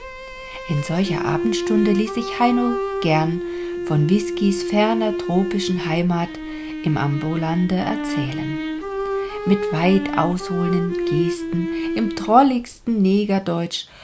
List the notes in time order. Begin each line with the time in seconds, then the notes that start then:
0.00 C5
1.03 F4
2.05 G4
3.09 F4
6.22 D#4
7.79 D4
8.28 D#4
8.81 G4
9.28 G#4
9.82 D4
10.38 G4
10.89 F4
11.37 E4